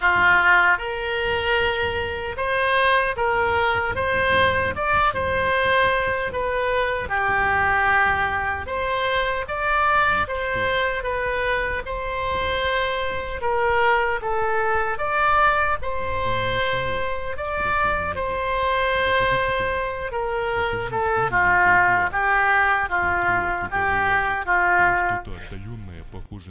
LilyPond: \new Staff \with { instrumentName = "oboe" } { \time 4/4 \tempo 4 = 76 f'4 ais'2 c''4 | ais'4 c''4 d''8 c''4. | b'4 g'2 c''4 | d''4 c''4 b'4 c''4~ |
c''4 ais'4 a'4 d''4 | c''2 d''4 c''4~ | c''4. ais'4 a'8 f'4 | g'4 f'4 g'4 f'4 | }